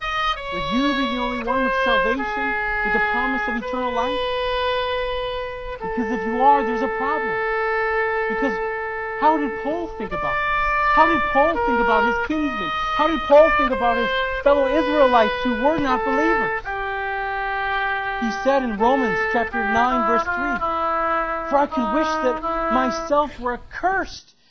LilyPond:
\new Staff \with { instrumentName = "oboe" } { \time 4/4 \tempo 4 = 83 dis''8 cis''4. c''4 gis'4~ | gis'4 b'2. | a'1~ | a'2 d''2 |
ais'4 dis''4. d''8 c''4 | b'2 a'4 g'4~ | g'2 a'4 g'8 e'8 | f'8 e'4. dis'4 e'4 | }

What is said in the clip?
With you being the only one with salvation? With the promise of eternal life? Because if you are, there's a problem. Because how did Paul think about this? How did Paul think about his kinsmen? How did Paul think about his fellow Israelites who were not believers? He said in Romans chapter 9 verse 3, For I could wish that myself were accursed